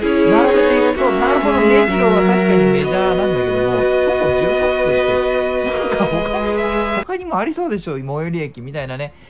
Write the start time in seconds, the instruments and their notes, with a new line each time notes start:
0.00 cello C#4, viola E4, violin G#4 C#5
0.48 cello B3, viola D#4
0.95 cello A#3, viola C#4, violin F#4 E5
1.41 cello G#3, violin G#4
1.87 cello F#3, viola F#4, violin A#4
2.83 cello B3, violin B4 D#5
5.65 cello A#3
6.10 cello G#3, viola G#4
6.57 violin E5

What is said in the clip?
並べていくと、なるほど、目白は確かにメジャーなんだけども、徒歩18分って、なんか他に、他にもありそうでしょ、最寄り駅みたいなね、